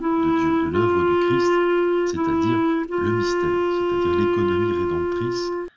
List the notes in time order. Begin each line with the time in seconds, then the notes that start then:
0.00 E4
0.71 F4
2.14 E4
2.88 F4